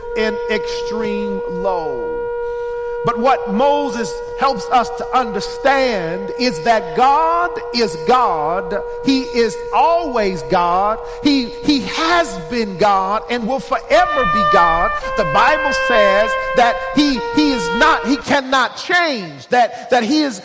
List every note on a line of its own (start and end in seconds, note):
0.00 13.93 A#4
13.94 15.01 D5
15.01 17.14 C5
17.14 18.21 A#4